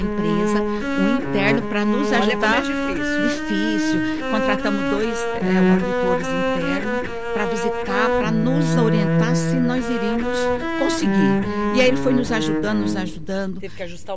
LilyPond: \new Staff \with { instrumentName = "cello" } { \time 4/4 \tempo 4 = 147 gis2 cis'4 cis4 | gis2~ gis16 cis'4 d'8.~ | d'16 dis'2 c'4 cis'8.~ | cis'16 ais4 fis4 b4 c'8.~ |
c'16 cis'8 b8 ais2 b8.~ | b16 e2.~ e8. | ais4 b4 e'4 g4 | gis4 cis4 dis4 gis,4 | }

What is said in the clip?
empresa, um interno para nos Olha ajudar. Como é difícil. Difícil. Contratamos dois é, auditores internos para visitar, para nos orientar se nós iríamos conseguir. É. E aí ele foi nos ajudando, nos ajudando. Teve que ajustar